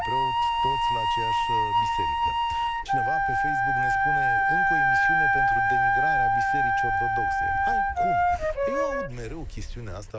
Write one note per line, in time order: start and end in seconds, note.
0.00 2.83 A#5
2.87 7.95 G5
7.95 8.37 F5
8.38 8.52 D#5
8.54 9.11 C#5